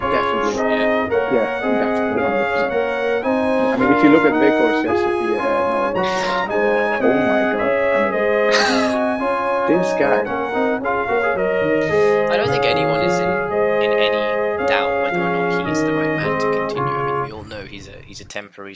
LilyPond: <<
  \new Staff \with { instrumentName = "trumpet" } { \time 4/4 \tempo 4 = 111 cis''4 dis''4 fis''2 | f''4 fis''4 gis''4 f''4 | fis''4 gis''2 ais''4 | gis''4 fis''4 e''4 dis''4 |
gis''2. fis''4 | f''4 dis''2 f''4~ | f''4 dis''2 f''4~ | f''4 dis''2 cis''4 | }
  \new Staff \with { instrumentName = "horn" } { \time 4/4 gis'2 cis''4 dis''4 | cis''2 c''4 ais'4~ | ais'4 gis'4 cis''2 | c''8. cis''16 dis''4 cis''4 c''4 |
dis''4 cis''4. c''8 ais'4 | gis'8 cis''4. c''4 cis''4~ | cis''4 c''2 cis''4 | gis'4 ais'4 gis'2 | }
  \new Staff \with { instrumentName = "trombone" } { \time 4/4 f'4 dis'4 ais'4 gis'4~ | gis'4 ais'4 dis'4 f'4 | dis'4 gis'4 f'4 fis'8 f'8 | dis'4 gis'2.~ |
gis'8 fis'8 f'4 dis'4 cis'8 dis'8 | f'8 fis'16 gis'16 ais'4 gis'2~ | gis'1 | cis'2 c'4 f'4 | }
  \new Staff \with { instrumentName = "tuba" } { \time 4/4 cis'4 c'4 ais4 c'4 | cis'4 ais4 c'4 d'4 | dis'4 f'4 cis'4 fis4 | gis4 c'4 cis'4 gis4 |
c'4 cis'4 fis8 gis8 ais8 c'8 | cis'8 ais8 fis8 dis8 gis4 cis8 dis8 | f8 fis8 gis2 cis'4 | f4 dis4 gis4 cis4 | }
>>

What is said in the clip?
definitely. Yeah, yeah, definitely, one hundred percent. I mean, if you look at Weghorst, yes, yeah, uh, no, it was Sunday. Oh my god! I mean, this guy. I don't think anyone is in in any doubt whether or not he is the right man to continue. I mean, we all know he's a he's a temporary